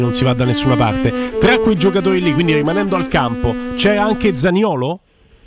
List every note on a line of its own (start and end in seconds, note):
0.00 0.43 B3
0.44 0.87 D4
0.87 1.08 C4
1.08 1.31 B3
1.32 1.76 A3
1.76 1.99 B3
1.99 2.21 C4
2.21 2.43 D4
2.43 2.65 A3
2.66 2.87 D4
2.87 3.09 C4
3.11 4.43 B3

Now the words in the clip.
non si va da nessuna parte. Tra quei giocatori lì, quindi rimanendo al campo, c'era anche Zaniolo?